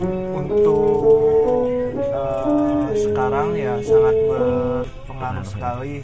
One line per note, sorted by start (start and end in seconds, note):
0.00 0.48 F#3
0.49 0.97 G#3
1.01 1.44 A3
1.44 1.92 B3
1.95 2.43 C#4
2.43 2.87 D4
2.87 3.84 G#3
3.87 4.35 A3
4.36 4.84 B3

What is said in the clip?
untuk eh, sekarang ya sangat berpengaruh sekali.